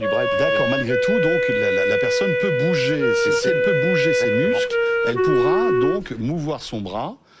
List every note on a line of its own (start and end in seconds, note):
0.00 0.86 C#5
0.88 2.99 B4
2.99 3.42 A#4
3.42 4.69 B4
4.69 5.12 A#4
5.14 5.99 F#4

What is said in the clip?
du bras est plus. D'accord. Malgré tout, donc la, la, la, personne peut bouger. Si, si elle peut bouger Exactement. ses muscles, elle pourra donc mouvoir son bras.